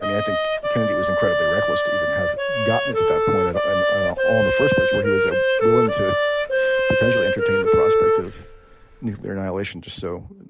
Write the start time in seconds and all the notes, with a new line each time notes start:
0.00 D#5
0.62 D5
2.37 C#5
2.93 A4
3.53 D5
4.16 C5
5.03 A#4
5.30 C5
5.59 A4
5.88 D5
6.49 C5
7.38 A#4
7.64 A4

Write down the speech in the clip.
I mean, I think Kennedy was incredibly reckless to even have gotten it to that point at, at all in the first place, where he was uh, willing to potentially entertain the prospect of nuclear annihilation just so